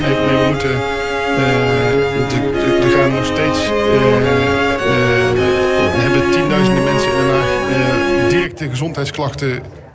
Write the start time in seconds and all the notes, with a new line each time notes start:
0.00 C4 D#4 G#4 D#5
0.53 C#4 F5
1.68 C#3
2.26 D#4
2.52 C#4 F4 D#5
2.82 C#5
3.09 C4 D#4 D#5
3.65 G#3 G#4 C5
4.22 C#4 C#5 F5
4.78 A#3 F#4 F#5
5.35 C4 D#5 G#5
5.92 C#4 F4 C#5
6.48 F#3 F#4 A#5
6.79 G#3
7.06 A#3
7.32 G#5
7.38 B3
7.62 C#4
7.91 F4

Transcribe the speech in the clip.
Nee, nee we moeten... Er gaan nog steeds uh, uh, hebben tienduizenden mensen in Den Haag directe gezondheidsklachten